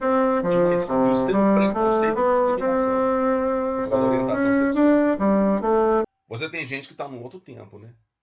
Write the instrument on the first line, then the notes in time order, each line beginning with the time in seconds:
bassoon
0.00 C4
0.43 F3
0.87 C3
1.32 G3
1.73 A3
2.14 B3
2.59 C4
3.89 C3
4.31 C#4
4.74 D4
5.19 G3
5.61 A3